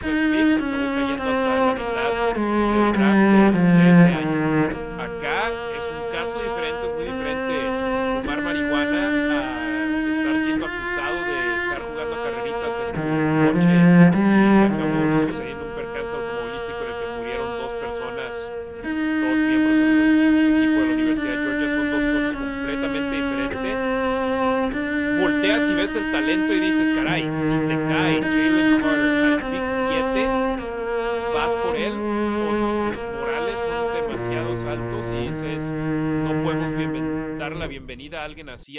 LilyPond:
\new Staff \with { instrumentName = "cello" } { \time 4/4 \tempo 4 = 51 dis'8 cis'8 c'8 ais8 gis8 g8 f8 dis8 | ais2 c'4 d'4 | dis'4 f'4 ais4 dis8 f8 | g8 dis8 ais2. |
dis'2 d'4 cis'4 | c'4 d'4 dis'4 dis4 | dis'8 d'8 c'4 ais4 gis4 | ais4 ais,4 dis2 | }